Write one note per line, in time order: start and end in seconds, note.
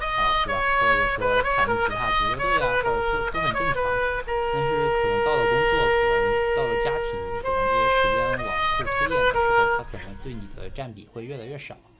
0.00 0.47 D#5
0.47 1.18 C#5
1.20 1.43 B4
1.43 1.67 C#5
1.67 1.89 A#4
1.89 2.36 D#5
2.38 2.60 C#5
2.60 2.83 B4
2.83 3.30 A#4
3.33 3.54 D#5
3.54 3.75 C#5
3.75 4.22 B4
4.26 7.43 A#4
7.43 8.37 C5
8.37 8.84 D#5
8.85 9.08 C#5
9.10 9.33 B4
9.33 9.81 A#4